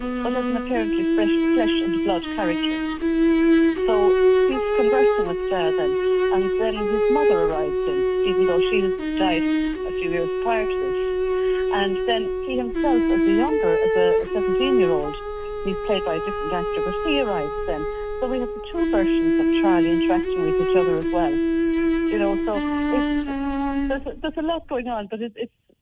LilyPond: \new Staff \with { instrumentName = "viola" } { \time 4/4 \tempo 4 = 80 b4 e'2 dis'4 | e'4 fis'4 gis'4 fis'4~ | fis'4 gis'4 fis'2 | dis'4 fis'2.~ |
fis'4 e'4 a'4 fis'4 | gis'1~ | gis'4 e'2 fis'4 | e'2 d'4 cis'4 | }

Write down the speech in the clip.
but as an apparently fresh, flesh and blood character. So he's conversing with Da then, and then his mother arrives in, even though she's died a few years prior to this. And then he himself, as a younger, as a 17 year old, he's played by a different actor, but he arrives then. So we have the two versions of Charlie interacting with each other as well. You know, so it's there's a, there's a lot going on, but it, it's